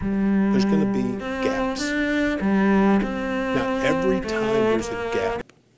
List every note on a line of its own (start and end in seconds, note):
0.01 1.20 G3
1.20 1.78 C4
1.78 2.38 D4
2.40 3.00 G3
3.02 4.22 C4
4.23 4.79 A3
4.79 5.39 A#3